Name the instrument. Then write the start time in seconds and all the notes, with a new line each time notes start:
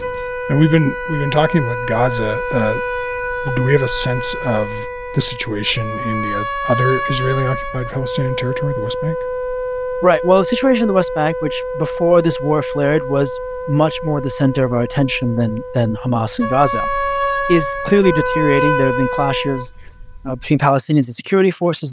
oboe
0.00 B4
5.75 C#5
7.92 B4
16.39 C#5
18.01 B4